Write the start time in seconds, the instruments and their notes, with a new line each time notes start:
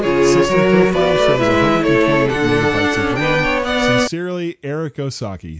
0.00 cello C#3, viola F4, violin G#4 C#5
0.48 cello F#3, viola F#4, violin A#4
0.92 cello B3, violin B4 D5
1.17 cello A3
1.37 cello G#3, viola E4, violin E5
1.81 cello A3, violin A4 C#5
2.27 cello D3, viola D4, violin F#5
2.74 cello D4
2.95 cello C#4
3.14 cello B3, violin B4 G5
3.43 violin C#5
3.62 viola B3, violin D5 F#5